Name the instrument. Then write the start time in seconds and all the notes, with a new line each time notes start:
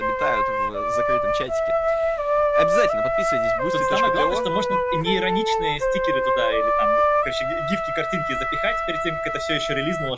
flute
0.00 C5
0.73 D5
1.47 E5
2.17 D5
2.88 E5
3.58 C5
4.29 B4
5.04 A4
5.80 C5
6.51 D5
7.22 E5